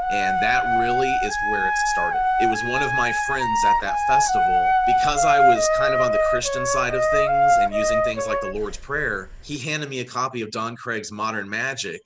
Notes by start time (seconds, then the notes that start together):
0.00 F#5
1.28 G#5
2.12 F#5
2.52 G#5
3.39 A#5
3.86 G#5
4.26 F#5
5.14 F5
5.54 D#5
6.43 C#5
6.87 D#5
7.26 F5
7.71 D#5
8.14 C#5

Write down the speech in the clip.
And that really is where it started. It was one of my friends at that festival because I was kind of on the Christian side of things and using things like the Lord's Prayer. He handed me a copy of Don Kraig's Modern Magick.